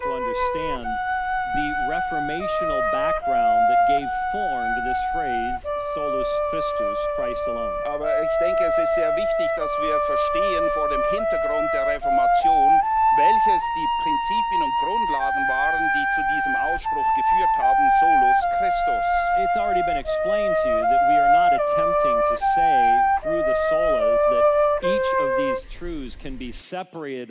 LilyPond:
\new Staff \with { instrumentName = "flute" } { \time 4/4 \tempo 4 = 75 b'4 fis''2 dis''4 | f''4 fis''2 d''4~ | d''2 e''2 | d''2 e''4 f''8 g''8 |
a''4 ais''2 g''4~ | g''4 a''4 g''4 f''4~ | f''4 dis''4 f''4 d''4 | g''4 dis''4 d''4 c''4 | }